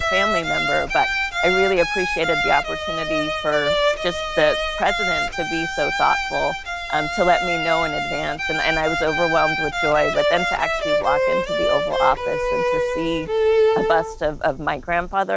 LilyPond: \new Staff \with { instrumentName = "violin" } { \time 4/4 \tempo 4 = 136 e''4 f''4 g''4 f''4 | gis''4 f''4 dis''2 | d''4 dis''2 f''4 | g''2. f''4~ |
f''2. g''4 | f''8 g''4. f''8 e''8 d''8 f''8 | e''8 d''8 c''4 d''4 c''8 b'8~ | b'2 a'2 | }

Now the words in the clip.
family member, but I really appreciated the opportunity for just the president to be so thoughtful um, to let me know in advance. And, and I was overwhelmed with joy. But then to actually walk into the Oval Office and to see a bust of, of my grandfather